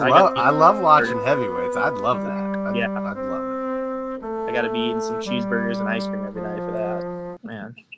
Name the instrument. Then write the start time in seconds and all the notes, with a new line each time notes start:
bassoon
0.01 C4
1.04 B3
2.11 G3
3.13 C4
4.21 A3
5.24 G3
6.34 F3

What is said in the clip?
I, I love. I love watching heavyweights. I'd love that. I'd, yeah, I'd love it. I got to be eating some cheeseburgers and ice cream every night for that. Man,